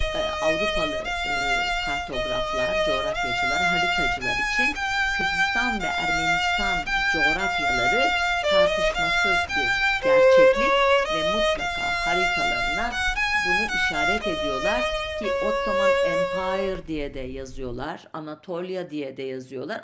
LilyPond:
\new Staff \with { instrumentName = "violin" } { \time 4/4 \tempo 4 = 114 dis''2 f''2 | dis''2 f''2 | gis''4 g''2 f''4~ | f''4 g''4 f''2 |
d''8 dis''8 f''4 g''4 c''4 | cis''4 dis''4 f''2~ | f''8 fis''8 gis''4 fis''8 f''8 dis''4~ | dis''4 cis''2. | }